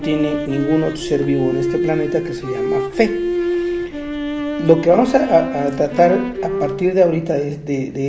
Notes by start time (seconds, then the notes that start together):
0.00 D4
0.48 D#4
0.99 F4
2.41 G4
2.93 F4
3.91 D4
4.88 C4
5.90 B3
6.35 G3